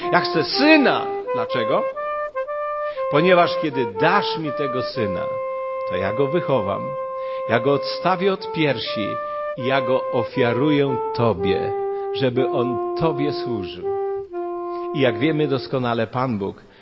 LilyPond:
\new Staff \with { instrumentName = "saxophone" } { \time 4/4 \tempo 4 = 122 f'4 g'4. b'8 c''4 | d''8. c''16 d''4 c''4. ais'8 | a'4 d''4 c''2~ | c''1~ |
c''4 a'4 d''4. c''8~ | c''4 b'4 a'4 g'4~ | g'4 f'2. | g'4 f'2. | }